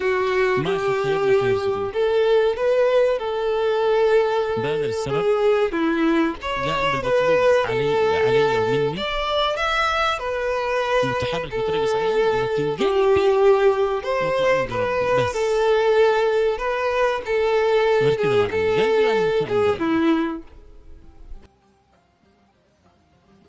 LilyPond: \new Staff \with { instrumentName = "violin" } { \time 4/4 \tempo 4 = 94 fis'4 g'2 a'4 | b'4 a'2. | gis'4 e'4 cis''4 b'4 | a'2 d''4 e''4 |
b'2 a'2 | g'2 c''4 b'4 | a'2 b'4 a'4~ | a'8 gis'8 a'4. gis'8 e'4 | }